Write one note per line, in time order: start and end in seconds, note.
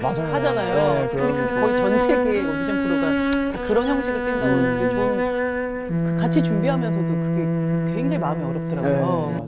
0.00 1.18 A#3
1.19 2.35 B3
2.35 3.52 C#4
3.56 5.89 B3
5.89 9.39 E3